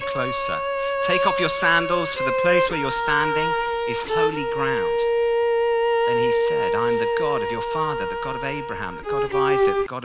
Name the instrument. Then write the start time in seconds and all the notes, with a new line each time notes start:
violin
0.00 C#5
2.15 C5
2.70 A#4
4.08 A4
4.33 A#4
9.02 G#4
9.31 G4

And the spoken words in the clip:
closer. Take off your sandals, for the place where you're standing is holy ground. Then he said, I am the God of your father, the God of Abraham, the God of Isaac, the God